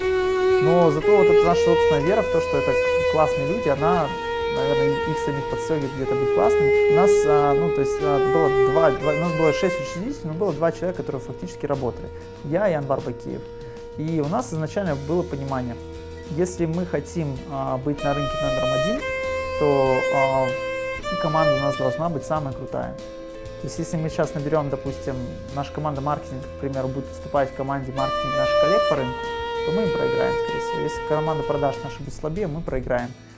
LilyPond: \new Staff \with { instrumentName = "violin" } { \time 4/4 \tempo 4 = 60 fis'4 gis'8 ais'8 b'4.~ b'16 gis'16 | ais'2 gis'2 | g'4 c''4 ais'2~ | ais'1~ |
ais'2 dis''4 c''4~ | c''4 d''4 c''2~ | c''1 | d''4 ais'2. | }